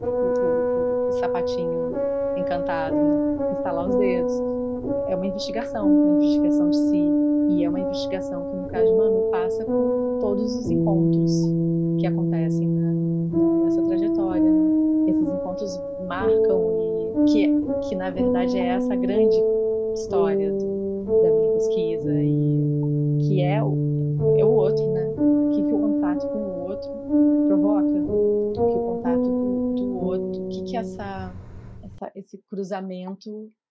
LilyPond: \new Staff \with { instrumentName = "tuba" } { \time 4/4 \tempo 4 = 62 b2 cis'4 d'8 cis'8 | b4 cis'4 d'2 | cis'4 a4 b4 e4~ | e4.~ e16 e'4 dis'4 cis'16~ |
cis'8. a4 d'8 cis'8 b4 a16~ | a8. g4 a4 d4~ d16~ | d4 a4 d'4 cis'4 | d'4 gis8 ais8 b4 fis4 | }